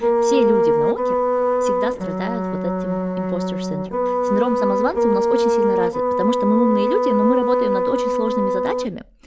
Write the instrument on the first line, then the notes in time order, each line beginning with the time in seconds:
bassoon
0.00 A#3
0.95 B3
1.99 F#3
3.90 B3
4.94 A#3
5.92 B3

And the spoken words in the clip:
Все люди в науке всегда страдают вот этим imposter syndrome. Синдром самозванца у нас очень сильно развит, потому что мы умные люди, но мы работаем над очень сложными задачами,